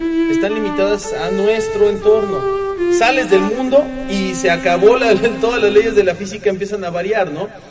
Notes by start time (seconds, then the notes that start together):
0.00 E4
0.48 D4
1.03 A4
2.01 G4
2.77 F4
3.03 D#4
3.29 D4
3.52 C4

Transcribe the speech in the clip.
están limitadas a nuestro entorno. Sales del mundo y se acabó, todas las leyes de la física empiezan a variar, ¿no?